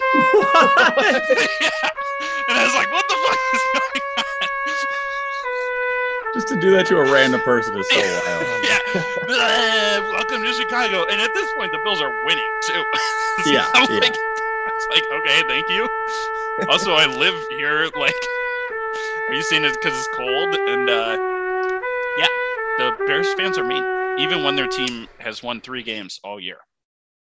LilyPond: \new Staff \with { instrumentName = "trumpet" } { \time 4/4 \tempo 4 = 77 c''8 cis''8 dis''4. cis''4. | c''4 cis''2 b'4 | a'2 b'2 | a'1~ |
a'1~ | a'2. b'4 | a'2 g'4 fis'4 | b'4 a'8 g'8 fis'2 | }